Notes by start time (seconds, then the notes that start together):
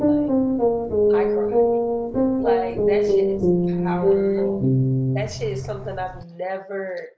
0.00 D4
0.28 C4
0.58 A#3
0.90 G#3
1.51 A#3
2.14 C4
2.44 A#3
2.76 G#3
3.08 G3
3.41 F3
4.01 G3
4.60 C3